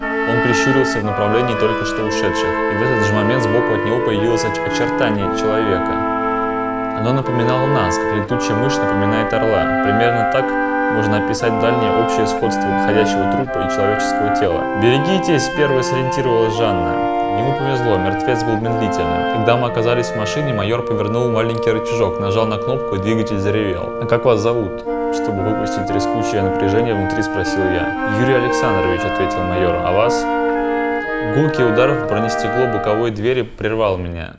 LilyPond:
<<
  \new Staff \with { instrumentName = "flute" } { \time 4/4 \tempo 4 = 58 e''4 d''4 c''4 b'4~ | b'4 a'2 c''4 | d''4 e''8 f''8 g''4 f''4 | g''8 f''8 e''8 f''8 g''4 a''4 |
f''4 g''4 f''4 dis''4 | d''1 | f''2 g''2 | f''2 dis''2 | }
  \new Staff \with { instrumentName = "oboe" } { \time 4/4 a'4 b'4 a'2 | gis'4 e'2 a'4 | g'2. c''4 | b'4 g'4 c''2 |
ais'2 c''4 a'4 | ais'1~ | ais'2. c''4~ | c''4 ais'8 gis'4 f'8 g'4 | }
  \new Staff \with { instrumentName = "clarinet" } { \time 4/4 cis'4 b8 e'4. f'4 | e'8 d'8 c'2 e'4 | d'4 c'4 d'4 c'4 | d'4 c'8 d'8 e'4 f'4~ |
f'4 dis'4 c'4 f'4~ | f'1 | d'8 dis'8 f'8 d'8 dis'2~ | dis'4 d'4 dis'4 ais4 | }
  \new Staff \with { instrumentName = "bassoon" } { \time 4/4 a4 gis4 a4 d4 | e4 a,2 a4 | b4 c'4 b4 a4 | g4 c'4 c4 f4 |
d'4 dis'4 a4 f4 | ais2. ais,4 | ais8 c'8 d'8 ais8 dis'8 d'8 c'8 ais8 | gis8 f8 ais4 dis2 | }
>>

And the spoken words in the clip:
Он прищурился в направлении только что ушедших, и в этот же момент сбоку от него появилось очертание человека. Оно напоминало нас, как летучая мышь напоминает орла. Примерно так можно описать дальнее общее сходство ходящего трупа и человеческого тела. «Берегитесь!»– первой сориентировалась Жанна. Ему повезло, мертвец был медлительным. Когда мы оказались в машине, майор повернул маленький рычажок, нажал на кнопку и двигатель заревел. «А как вас зовут?» Чтобы выпустить рискучее напряжение внутри, спросил я. «Юрий Александрович»,— ответил майор. «А вас?» Гулкий удар в бронестекло боковой двери прервал меня.